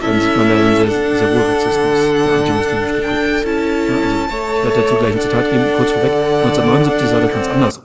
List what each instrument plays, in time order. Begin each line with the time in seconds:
0.00 cello C#4, viola E4, violin A4 E5
0.86 cello D4, viola D4, violin F#5
1.71 cello D3
2.57 cello D4
3.01 violin G5
3.43 cello C#4, viola E4, violin A5
4.29 cello A3, viola A4, violin C#5
5.13 cello D4, violin D5 F#5
6.03 cello D3
6.87 cello D4
7.31 cello C4